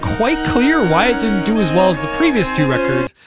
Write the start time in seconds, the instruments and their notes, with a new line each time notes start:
0.00 viola D#4, cello D#4, violin A#4 F#5
0.80 cello C#4
1.54 cello C4, violin D#5 G#5
1.95 cello A#3, violin C#5
2.34 cello C4, violin C5
2.70 cello C#4, viola F4